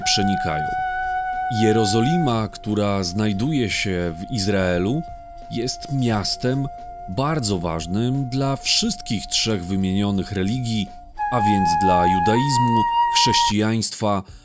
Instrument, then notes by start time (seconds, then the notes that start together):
flute
0.00 F#5
2.30 F5
11.17 G#5
12.33 A#5